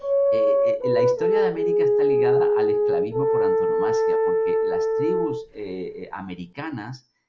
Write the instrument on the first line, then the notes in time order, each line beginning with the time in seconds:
horn
0.00 C#5
0.80 B4
1.17 A4
1.54 G#4
3.11 A4